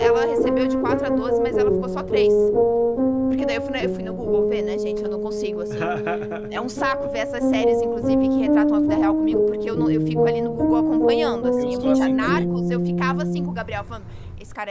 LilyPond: \new Staff \with { instrumentName = "tuba" } { \time 4/4 \tempo 4 = 142 ais4 c'4 cis'8 c'8 ais8 gis8 | fis4 gis4 ais4 c'4 | cis'4 fis4 gis2~ | gis1 |
cis'4. c'8 ais4 c'4 | d'4 dis'4 gis4 dis4 | ais4 dis'4 ais4 b4 | c'4 f2. | }